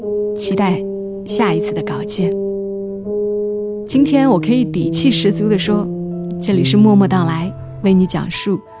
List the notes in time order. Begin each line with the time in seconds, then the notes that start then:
0.00 G#3
0.43 G3
1.27 G#3
2.18 G3
3.03 G#3
3.91 D#3
4.77 E3
5.66 F3
6.51 C3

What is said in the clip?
期待下一次的稿件。今天我可以底气十足的说，这里是默默到来，为你讲述。